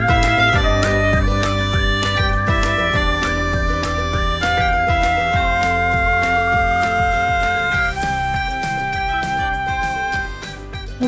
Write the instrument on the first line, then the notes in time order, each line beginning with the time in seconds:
trumpet
0.00 F5
0.63 D#5
1.22 D5
4.40 F5
7.95 G5